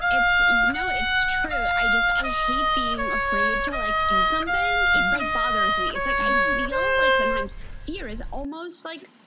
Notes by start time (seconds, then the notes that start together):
0.00 F5
0.73 F#5
1.49 F5
2.23 D#5
2.97 C#5
3.71 D#5
4.46 F5
5.19 D#5
5.94 C#5
6.71 C5